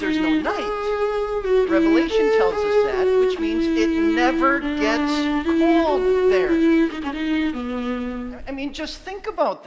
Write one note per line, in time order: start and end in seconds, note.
0.00 0.42 D#4
0.44 1.44 G#4
1.44 1.65 F#4
1.68 2.10 E4
2.10 2.51 A4
2.51 2.92 G#4
2.92 3.34 F#4
3.37 4.61 E4
4.61 5.44 D4
5.44 5.86 E4
5.87 6.47 F#4
6.47 6.89 E4
6.91 7.02 D#4
7.03 7.13 C#4
7.13 7.53 D#4
7.53 8.37 B3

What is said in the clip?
there's no night. Revelation tells us that, which means it never gets cold there. I mean, just think about